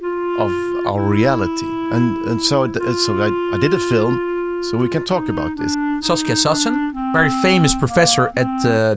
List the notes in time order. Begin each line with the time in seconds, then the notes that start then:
0.00 F4
0.93 E4
2.77 F4
5.10 D#4
5.55 D4
6.00 D#4
6.47 D4
6.92 C4
7.86 A#3
8.32 C4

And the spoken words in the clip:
of our reality, and and so so I, I did a film, so we can talk about this. Saskia Sassen, very famous professor at uh,